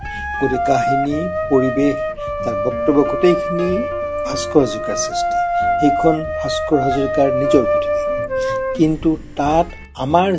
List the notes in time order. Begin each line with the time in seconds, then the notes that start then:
0.00 G#5
0.52 F5
1.08 D#5
2.16 D5
4.56 D#5
5.09 F5
6.17 D#5
6.70 F5
6.96 D#5
7.23 D5
8.28 C5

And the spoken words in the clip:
গতিকে কাহিনী পৰিৱেশ তাৰ বক্তব্য গোটেইখিনি ভাস্কৰ হাজৰিকাৰ সৃষ্টি। সেইখন ভাস্কৰ হাজৰিকাৰ নিজৰ পৃথিৱী। কিন্তু তাত আমাৰ